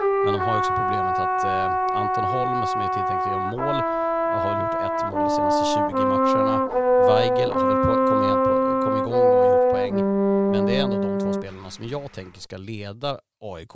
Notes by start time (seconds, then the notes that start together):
0.00 G4
0.39 F#4
3.59 E4
5.12 D4
5.91 C4
6.71 B3
7.52 C4
9.09 B3
9.88 G3